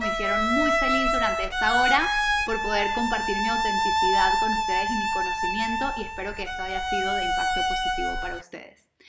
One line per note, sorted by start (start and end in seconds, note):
0.00 1.49 E5
1.51 1.98 F#5
1.98 2.48 G#5
2.48 6.45 A5
6.45 8.42 F#5